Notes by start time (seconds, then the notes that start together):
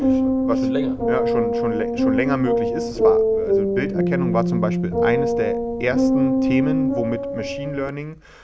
0.00 C4
0.99 A#3
1.97 C4
2.45 A#3
2.98 A3
3.46 G3
3.93 F3
4.92 A#3
5.93 C4
6.88 C#4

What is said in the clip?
Was Schon länger. Ja, schon, schon, schon länger möglich ist. Es war, also Bilderkennung war zum Beispiel eines der ersten Themen, womit Machine Learning